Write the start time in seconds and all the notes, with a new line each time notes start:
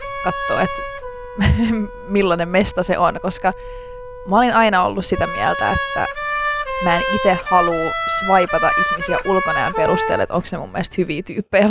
0.00 C#5
1.01 B4
5.12 C#5
6.14 D5
6.65 C5
7.45 D5
7.70 E5
8.47 D5
8.99 C#5
9.07 B4
9.24 C#5
9.73 A4